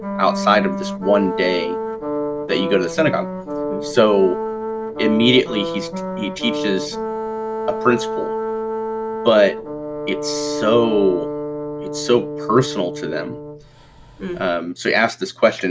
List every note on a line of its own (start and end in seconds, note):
0.00 0.98 G3
1.00 1.98 A3
1.99 2.47 D3
2.47 2.95 E3
2.95 3.44 F#3
3.44 3.93 D3
3.93 4.92 A3
4.94 5.43 D3
5.44 5.91 E3
5.91 6.38 F#3
6.38 6.87 D3
6.90 9.61 A3
9.63 13.57 D3